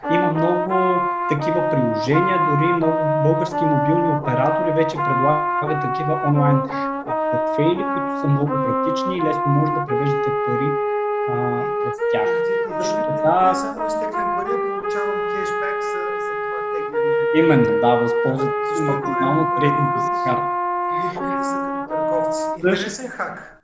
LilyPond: \new Staff \with { instrumentName = "trombone" } { \time 4/4 \tempo 4 = 85 d'8 dis'8 f'4 dis'4 f'4 | dis'4 d'4 dis'4 f'4 | fis'4 c'8 cis'8 dis'4 cis'4 | c'4 f'4 gis'2~ |
gis'4 ais'4 dis'4 cis'8 dis'8 | f'8 g'8 gis'2. | ais'2 gis'4 f'4~ | f'2 cis'4 dis'4 | }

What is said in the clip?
има много такива приложения, дори много български мобилни оператори вече предлагат такива онлайн портфейли, които са много практични и лесно може да превеждате пари а, през тях. И, и, Също така... Не само изтеглям пари, а получавам кешбек за, за това тегляне. Именно, да, възползвате да, максимално кредитната си карта. Или другите са като търговци. Интересен хак.